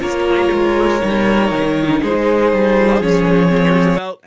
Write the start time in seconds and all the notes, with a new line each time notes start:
0.00 A#3 F4 A#4 C#5
0.52 G#3
1.01 G3 D#4
1.51 D#3
2.02 G#3 G#4 C5
2.52 G3
3.00 F3 C#4 C#5
3.48 C4